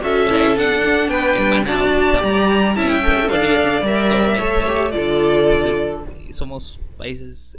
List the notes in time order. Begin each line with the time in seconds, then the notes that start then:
0.00 C#4 F#4 A4 E5
0.29 E4
0.56 D4 F#5
1.08 B3 B4 G5
1.38 G3
1.66 D4 F#4 D5 A5
2.16 G4
2.22 G3 A#5
2.75 C#4 E4 E5 A5
2.88 G5
3.01 A4
3.28 D4 D5 F5
3.82 G3 A#4 E5
4.38 A3 A4 C#5
4.66 G4
4.91 D3 F4 A4 D5